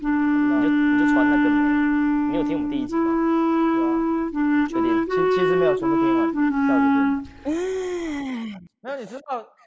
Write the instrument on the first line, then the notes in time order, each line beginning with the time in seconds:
clarinet
0.00 D4
2.88 E4
4.31 D4
4.70 E4
5.07 F#4
5.78 E4
6.33 D4
6.49 C#4